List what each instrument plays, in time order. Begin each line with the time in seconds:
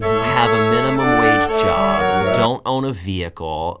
0.00 bassoon A3, clarinet A4, oboe C#5, flute E5
0.98 bassoon D4, oboe D5, flute F#5
1.47 bassoon A3, oboe C#5, flute E5
1.75 bassoon G3
1.97 bassoon F#3, clarinet A#4, flute F#5
2.24 flute E5